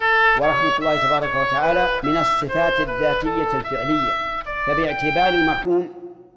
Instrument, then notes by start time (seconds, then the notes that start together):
oboe
0.00 A4
0.42 C#5
0.80 E5
1.21 C#5
1.61 B4
2.03 E5
2.48 C5
2.86 B4
3.24 A4
3.63 E5
4.45 D5
4.87 G5